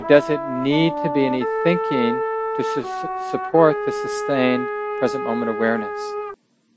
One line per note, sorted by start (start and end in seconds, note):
0.00 0.69 E4
0.69 1.40 D4
1.40 2.81 A4
2.82 3.53 F#4
3.53 6.34 G#4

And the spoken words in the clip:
doesn't need to be any thinking to su- support the sustained present moment awareness.